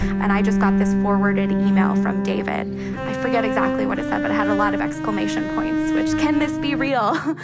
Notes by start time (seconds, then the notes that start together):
0.00 G3
2.96 C4
3.94 D4
4.93 D#4